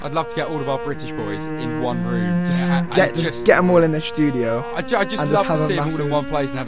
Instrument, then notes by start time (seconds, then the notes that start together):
cello
0.00 A#3
0.93 D#3
1.90 F3
2.86 A#2
3.82 A#3
4.78 C4
5.72 C#4